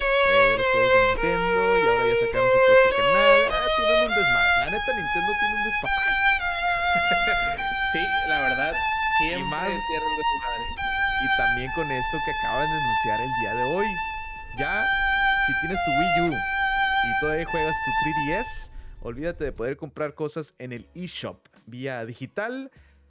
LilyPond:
\new Staff \with { instrumentName = "violin" } { \time 4/4 \tempo 4 = 103 cis''4 c''4 ais'2 | c''4 cis''4 dis''4 f''4 | gis''2 g''4 f''4~ | f''4 g''2 a''4 |
ais''2~ ais''8 g''4. | a''1~ | a''4 g''2 f''4 | g''2 a''2 | }